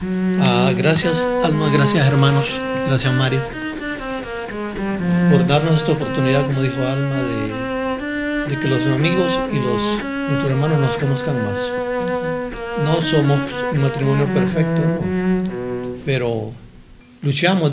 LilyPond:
\new Staff \with { instrumentName = "cello" } { \time 4/4 \tempo 4 = 120 fis2 b4 gis4 | ais4 c'4 d'8 ais8 dis'8 d'8 | c'8 ais8 gis8 g8 f4 ais4 | c'4 cis'2 c'4 |
d'4 dis'4 c'4 gis4 | cis'4 ais4 b2~ | b4 ais4 dis'8 cis'8 b8 ais8 | gis8 fis8 e4 fis4 b,4 | }